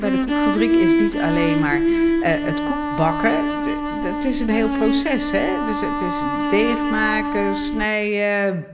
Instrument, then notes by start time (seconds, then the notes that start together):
viola
0.02 C4
0.28 D4
0.56 E4
1.12 D4
1.69 E4
2.25 D4
4.49 C#4
5.04 D4